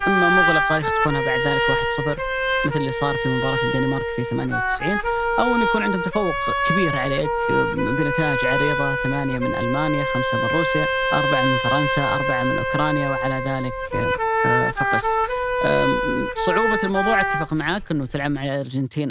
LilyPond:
\new Staff \with { instrumentName = "oboe" } { \time 4/4 \tempo 4 = 110 g'4. a'8 ais'2 | c''4 ais'2.~ | ais'16 fis'8 gis'8 ais'2 cis''8.~ | cis''4~ cis''16 ais'4 b'4.~ b'16~ |
b'4~ b'16 c''2~ c''8.~ | c''1~ | c''4. b'8 a'4 g'8 a'8 | b'2 a'4 g'4 | }